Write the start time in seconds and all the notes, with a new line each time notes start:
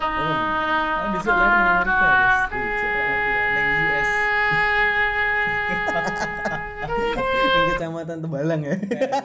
0.00 D#4
1.26 F4
1.85 F#4
2.51 G#4
6.88 A#4
7.16 C5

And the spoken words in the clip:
Ya bang. Aku dhisik lahir nang Amerika, Des. Wih, cek. Ora ngerti to, ning US. Ning kecamatan Tembalang ya.